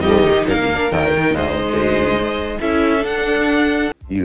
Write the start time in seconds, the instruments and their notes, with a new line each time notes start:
0.00 cello G3, viola D#4, violin G4 D#5
0.22 cello D#3
0.48 cello A#3, violin A#4 F5
0.72 viola D4
0.91 cello D#3, viola D#4, violin G5
1.35 cello G#3, violin C5 D#5
2.60 cello C#4, viola E4, violin A4 E5
2.99 viola D4, cello D4, violin F#5